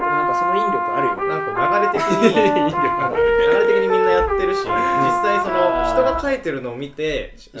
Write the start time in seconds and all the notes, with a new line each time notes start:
0.00 F4
1.18 G4
1.56 F4
1.96 E4
2.33 D4
2.72 F4
3.14 A#4
3.89 A4
4.27 G4
4.68 F4
5.47 E4